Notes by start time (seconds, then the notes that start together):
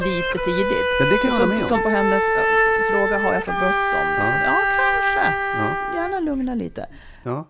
0.00 C5
0.36 B4
1.72 A4
3.46 G4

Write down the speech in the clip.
lite tidigt. Ja, det kan jag som, med om. som på hennes äh, fråga, har jag för bråttom? Liksom. Ja. kanske. Ja. Gärna lugna lite. Ja,